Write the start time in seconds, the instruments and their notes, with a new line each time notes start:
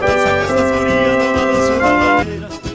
0.00 tuba B3, trombone G4, horn D5, trumpet G5
0.47 tuba C4, horn C5, trumpet E5
1.79 tuba D4, trombone F4, trumpet F5
2.00 horn B4